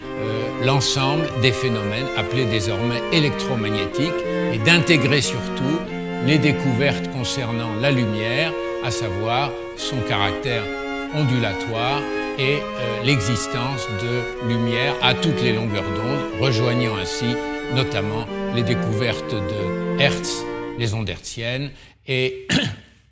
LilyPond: <<
  \new Staff \with { instrumentName = "violin" } { \time 4/4 \tempo 4 = 92 c''4. d''8 dis''4 f''8 dis''8 | d''4 dis''4 c''4 cis''4 | dis''4 f''2 cis''4~ | cis''2. dis''4 |
f''4 fis''4 gis''4 dis''4 | e''4 fis''4 dis''2 | e''4 cis''4 fis''2 | d''4 c''2 ais'4 | }
  \new Staff \with { instrumentName = "violin" } { \time 4/4 g'2 c''2 | ais'4. g'8 f'8 a'8 f'4 | ais'4 a'2 ais'4~ | ais'2. gis'4~ |
gis'4 ais'4 gis'4 c''4 | cis''2 b'4 a'4 | b'4 a'2. | g'2 f'2 | }
  \new Staff \with { instrumentName = "viola" } { \time 4/4 dis'4. f'8 g'4 f'4~ | f'4 g'8 dis'8 f'8 dis'8 cis'8 c'8 | ais4 c'2 cis'8 dis'8 | f'2. dis'4 |
cis'2 dis'4 gis'4~ | gis'4 fis'2. | e'2 d'2 | ais2 a4 d'4 | }
  \new Staff \with { instrumentName = "cello" } { \time 4/4 c4 c'4. ais8 a4 | ais8 gis8 g8 c'8 a8 f8 ais8 gis8 | fis4 f2 ais4~ | ais2. c'4 |
cis'4 ais4 c'4 gis4 | cis'4 ais4 b4 fis4 | gis4 a4 d'4 d4 | g8 f8 dis4 f4 ais,4 | }
>>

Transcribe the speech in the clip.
euh, l'ensemble des phénomènes appelés désormais électromagnétiques et d'intégrer surtout les découvertes concernant la lumière, à savoir son caractère ondulatoire et euh, l'existence de lumière à toutes les longueurs d'onde, rejoignant ainsi notamment les découvertes de Hertz, les ondes hertziennes, et